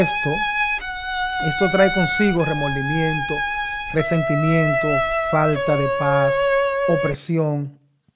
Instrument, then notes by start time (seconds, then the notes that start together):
violin
0.00 G#5
0.80 F#5
2.39 G#5
3.98 E5
5.55 C#5